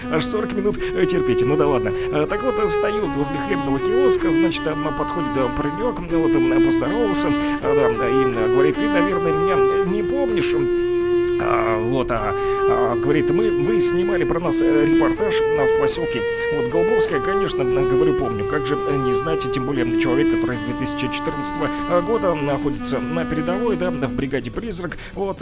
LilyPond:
\new Staff \with { instrumentName = "viola" } { \time 4/4 \tempo 4 = 79 b4 fis'2 gis'4 | cis'4 fis'8 e'8 d'2 | e'4 d'4 a'8 g'8 fis'8 d'8 | g'4 f'2. |
g'4 f'2 e'4 | a'4 ais'4 a'8 g'8 fis'4 | g'2 e'4 d'4~ | d'2 b2 | }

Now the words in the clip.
Аж 40 минут терпеть. Ну да ладно. Так вот, стою возле хлебного киоска, значит, подходит паренек, вот поздоровался, да, и говорит, ты, наверное, меня не помнишь, а, вот, а, а, говорит, мы, вы снимали про нас э, репортаж а, в поселке. Вот, Голубовская, конечно, говорю, помню. Как же не знать, тем более человек, который с 2014 года находится на передовой, да, в бригаде «Призрак», вот,